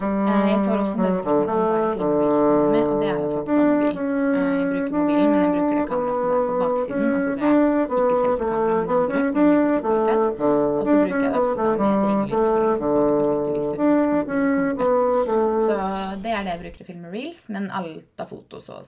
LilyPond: \new Staff \with { instrumentName = "bassoon" } { \time 4/4 \tempo 4 = 122 g2 fis8 d8 a4 | d2. d'4 | cis'2 d'2 | b2 cis'4 d'4 |
b4 a4 b8 cis'8 d'4 | a4 d4 d'8 cis'8 b8 a8 | g4 a4 d2 | d'4 cis'4 b4 a4 | }